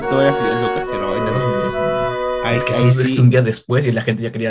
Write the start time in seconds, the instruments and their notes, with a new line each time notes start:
0.00 bassoon A#3, clarinet F#4, oboe C#5, flute F#5
0.85 bassoon B3, oboe B4, flute D#5
1.72 flute E5
2.09 flute D#5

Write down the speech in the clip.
todas las ideas locas, pero ahorita no. Ay, eso Dios. Ahí, es que ahí sí, un día después y la gente ya quería.